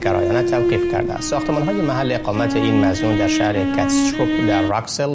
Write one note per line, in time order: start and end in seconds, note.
0.01 1.15 F4
1.15 2.32 D#4
2.35 2.93 C#4
2.93 3.52 D#4
3.53 4.12 C#4
4.12 4.71 D#4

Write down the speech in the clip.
گرایانه توقیف کرده است. ساختمان های محل اقامت این مظنون در شهر کاستروپ در راکسل